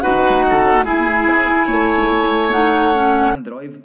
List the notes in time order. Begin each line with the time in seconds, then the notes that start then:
0.00 D#4 F#4 B4 F#5
0.49 A4
0.84 E4 G#4 G#5
1.66 A3 C#5
2.51 D#4 F#5
2.93 C#4